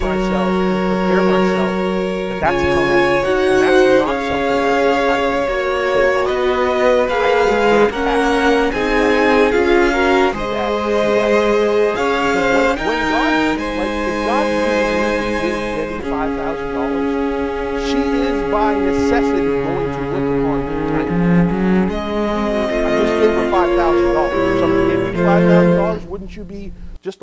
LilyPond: <<
  \new Staff \with { instrumentName = "violin" } { \time 4/4 \tempo 4 = 74 cis''2. gis''4 | fis''4 f''4.~ f''16 cis''4 dis''16~ | dis''8. f''4 fis''4 gis''4 f''16~ | f''8. dis''2 f''4 g''16~ |
g''8. gis''2. f''16~ | f''1~ | f''2. dis''4~ | dis''4 cis''2 c''4 | }
  \new Staff \with { instrumentName = "violin" } { \time 4/4 ais'2. cis''4~ | cis''8 c''8 cis''2~ cis''8. b'16~ | b'4.~ b'16 ais'4 gis'4~ gis'16~ | gis'16 ais'8 c''2 cis''8 c''8 ais'16~ |
ais'8. c''2. gis'16~ | gis'1~ | gis'2.~ gis'8. fis'16 | f'2 e'4 f'4 | }
  \new Staff \with { instrumentName = "viola" } { \time 4/4 fis'2. f'4 | fis'4 gis'4.~ gis'16 fis'4~ fis'16~ | fis'8. gis'4 cis'4 dis'4 f'16~ | f'16 fis'8 gis'2. dis'16~ |
dis'2.~ dis'8. cis'16~ | cis'1~ | cis'2.~ cis'8 c'8~ | c'4 f4 g4 a4 | }
  \new Staff \with { instrumentName = "cello" } { \time 4/4 fis2. cis4 | dis'4 cis'4.~ cis'16 ais4 b16~ | b8. ais8 gis8 ais4 c'4 cis'16~ | cis'8. gis2 cis'4 dis'16~ |
dis'8. gis2. cis'16~ | cis'1 | cis4. dis8 f8 fis8 gis4 | a4 ais4 ais,4 f4 | }
>>